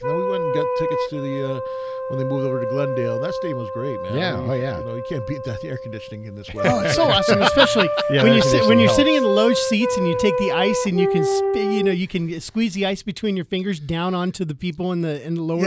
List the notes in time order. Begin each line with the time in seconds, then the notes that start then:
0.00 B4
1.09 C5
6.55 D5
8.18 C5
9.78 B4
10.90 G4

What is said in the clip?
And then we went and got tickets to the uh, when they moved over to Glendale. And that stadium was great, man. Yeah, I mean, oh, yeah. You know, you can't beat that air conditioning in this weather. Oh, it's so awesome, especially Yeah, when you sit, when you're sitting in the low seats and you take the ice and you can sp- you know you can squeeze the ice between your fingers down onto the people in the in the lower yeah,